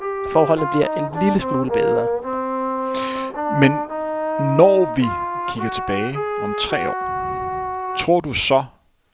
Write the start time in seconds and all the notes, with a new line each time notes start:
0.00 G4
0.57 F4
0.83 D#4
1.14 D4
1.39 C4
1.68 A#3
2.22 C4
3.35 D4
3.89 D#4
5.01 F4
5.57 F#4
6.14 G#4
6.69 F#4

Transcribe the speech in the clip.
forholdene bliver en lille smule bedre. Men når vi kigger tilbage om tre år, tror du så,